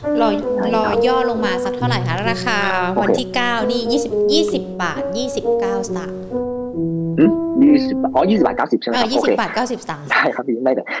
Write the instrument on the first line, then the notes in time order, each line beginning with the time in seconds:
tuba
0.03 D4
0.42 B3
0.92 A#3
1.37 B3
1.80 B2
2.23 F#3
3.59 B3
3.84 A#3
4.09 G#3
4.49 F#3
4.95 C#4
5.43 A#3
5.88 F#3
6.31 B3
6.73 E3
7.22 E4
7.67 C4
8.16 C#4
8.37 B3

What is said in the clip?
รอรอย่อลงมาสักเท่าไหร่คะราคาวันที่เก้านี่ยี่สิบยี่สิบบาทยี่สิบเก้าสตางค์ยี่สิบอ๋อยี่สิบาทเก้าสิบใช่ไหมครับยี่สิบาทเก้าสิบตังค์ได้ครับพี่ไม่แต่